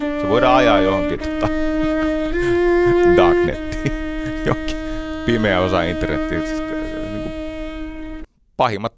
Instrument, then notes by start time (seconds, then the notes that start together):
viola
0.00 D4
1.20 D#4
2.32 F4
3.52 D#4